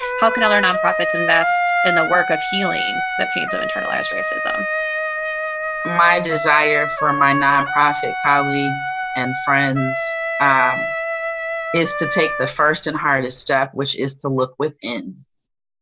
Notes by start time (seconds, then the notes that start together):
0.00 B4
0.71 D#5
1.40 F5
2.08 F#5
3.47 D#5
6.29 E5
6.97 C#5
7.66 F#5
9.75 E5
11.84 D5